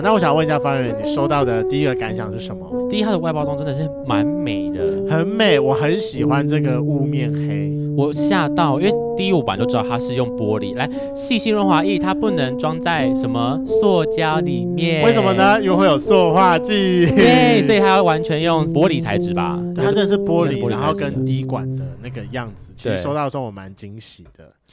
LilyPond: \new Staff \with { instrumentName = "tuba" } { \time 4/4 \tempo 4 = 88 b4~ b16 cis'16 d'16 e'16 fis'4 fis4 | b4 cis'4 d'4 g4 | a4 d2. | d'4 ais4 b2 |
cis'4 d'4 b4 c'4 | a4 f4 ais8 c'8 d'8 a8 | b4 c'4 a4 e4 | f4 g2 c4 | }